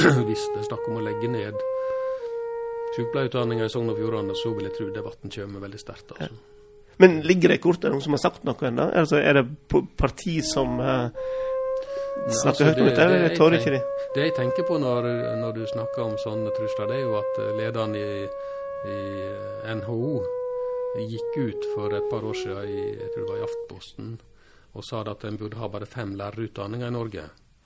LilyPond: \new Staff \with { instrumentName = "horn" } { \time 4/4 \tempo 4 = 81 gis'4 ais'4 c''4 ais'4~ | ais'8 a'8 ais'2 gis'4~ | gis'1~ | gis'2 dis'4 c''4 |
cis''4 dis''4 cis''4 c''4 | dis''4 cis''4 c''2 | cis''2. b'4~ | b'8 ais'8 gis'4 fis'8 gis'8 ais'4 | }